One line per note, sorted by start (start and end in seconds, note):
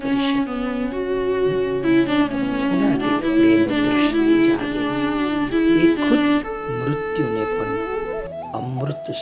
0.01 0.46 C#4
0.46 0.92 B3
0.92 1.83 F#4
1.83 2.06 E4
2.06 2.29 D4
2.30 2.99 C#4
2.99 3.22 D4
3.22 3.68 E4
3.68 4.12 D4
4.12 4.58 E4
4.58 5.50 D4
5.51 5.96 E4
5.96 6.42 D4
6.43 8.26 A4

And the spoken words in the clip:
કરી શકીએ. ગુણાતીત પ્રેમ દ્રષ્ટિ જાગે. એ ખુદ મૃત્યુને પણ અમૃત